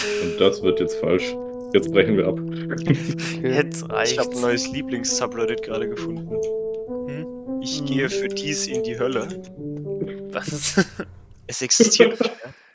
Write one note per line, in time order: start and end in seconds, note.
0.00 0.60 G#3
0.60 1.18 A3
1.18 1.78 B3
1.79 3.89 E3
3.89 4.19 A3
4.19 4.48 B3
4.48 5.08 C4
5.08 5.37 B3
5.37 5.67 A3
5.69 5.96 G#3
5.96 6.26 E3
6.28 6.87 A3
6.87 7.46 B3
7.46 8.06 C4
8.09 8.69 G3
8.69 8.99 A3
8.99 9.28 G3
9.28 9.57 F#3
9.57 9.84 D3
9.84 10.44 G3